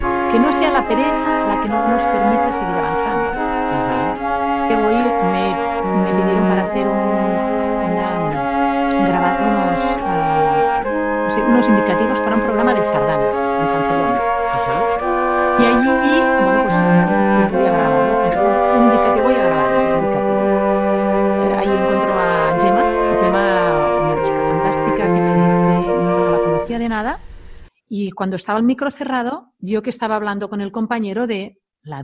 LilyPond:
<<
  \new Staff \with { instrumentName = "flute" } { \time 4/4 \tempo 4 = 72 cis''4 dis''4 f''4 fis''4~ | fis''4 f''2 dis''4~ | dis''2 f''2 | g''4 gis''2 dis''4 |
f''2 g''2~ | g''4 f''2 dis''4 | d''2 dis''4 f''8 dis''8 | d''4 c''2 d''4 | }
  \new Staff \with { instrumentName = "flute" } { \time 4/4 gis'2. ais'4 | gis'2 ais'2 | gis'1 | ais'4 c''2. |
cis''2 d''4 c''4~ | c''8 b'8 c''4 d''4 c''4 | b'2 c''2 | ais'2 a'4 ais'4 | }
  \new Staff \with { instrumentName = "saxophone" } { \time 4/4 f'4 dis'4 cis'2 | dis'4 cis'2. | c'2 cis'2~ | cis'4 dis'2 gis'4~ |
gis'4 ais'4 f'4 e'4 | d'4 c'4 g'2~ | g'2. f'4~ | f'4 g'4 f'2 | }
  \new Staff \with { instrumentName = "cello" } { \time 4/4 cis'4 c'4 b4 ais4 | c'4 cis'4 ais4 fis4 | gis2 cis'4 c'4 | ais4 gis2. |
cis'4 ais4 b4 c'4 | f8 g8 a4 b4 c'4 | g2 c'8 ais8 a4 | ais4 dis4 f4 ais4 | }
>>